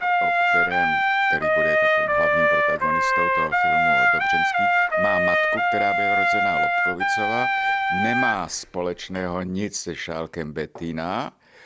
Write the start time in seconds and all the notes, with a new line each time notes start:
0.00 F5
0.70 G5
1.40 D#5
2.07 D5
2.80 C5
3.51 F5
4.20 G5
4.53 F5
4.90 D#5
5.57 F5
6.99 G5